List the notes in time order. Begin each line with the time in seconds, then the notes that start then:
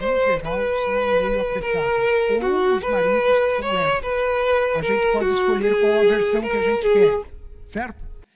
0.00 C5
0.44 B4
1.61 A#4
2.41 F#4
2.81 B4
3.61 C#5
4.02 B4
4.81 A#4
5.21 F#4
5.62 G#4
6.42 A#4
6.82 G#4